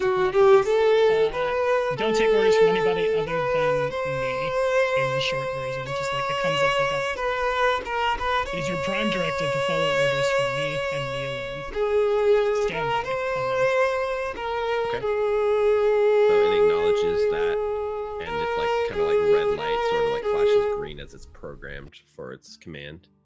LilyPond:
\new Staff \with { instrumentName = "violin" } { \time 4/4 \tempo 4 = 92 fis'8 g'8 a'4 b'4 a'4~ | a'4 b'4 c''2~ | c''4 cis''2 b'4 | ais'8 b'8 cis''2.~ |
cis''2 gis'4. ais'8 | c''2 ais'4 gis'4~ | gis'1 | ais'4 gis'4 ais'4 gis'4 | }